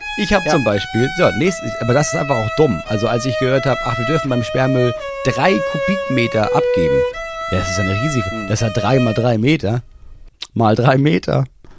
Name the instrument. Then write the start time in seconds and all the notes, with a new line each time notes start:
violin
0.00 G#5
0.71 F#5
1.44 E5
2.85 D#5
3.55 E5
4.29 D#5
4.99 C#5
6.43 B4
7.13 E5
8.57 D#5